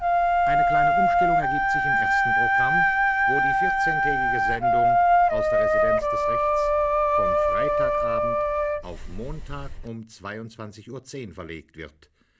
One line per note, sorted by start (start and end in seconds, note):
0.00 1.41 F5
1.41 4.58 G5
4.60 5.29 F5
5.29 6.00 D#5
6.01 8.83 D5